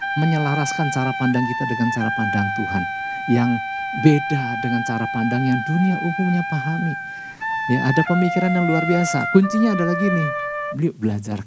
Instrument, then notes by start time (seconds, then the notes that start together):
trumpet
0.00 G5
1.33 A5
1.99 G5
7.40 A5
8.06 F5
9.42 D5